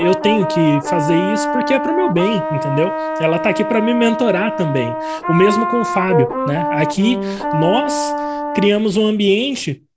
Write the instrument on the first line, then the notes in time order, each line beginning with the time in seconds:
trombone
0.00 D#4
0.21 D4
0.40 D#4
0.85 D4
2.17 D#4
5.22 F4
6.08 A#3
6.31 C4
6.53 D4
6.95 G3
7.41 D4